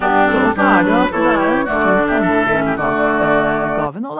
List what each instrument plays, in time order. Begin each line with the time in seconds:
0.00 bassoon G2, clarinet B3, oboe D4, flute G4
0.25 clarinet C4, flute A4
0.55 bassoon G3, clarinet D4, oboe G4, flute B4
0.81 bassoon F#3, oboe B4
1.11 bassoon E3, clarinet E4, oboe A4, flute C#5
1.38 oboe G4
1.64 bassoon D3, clarinet A3, oboe F#4, flute D5
1.93 clarinet D4
2.07 oboe G4, flute E5
2.21 bassoon A2, oboe A4
2.51 clarinet C#4
2.66 oboe G4
2.76 bassoon D3, clarinet A3, oboe F#4, flute D5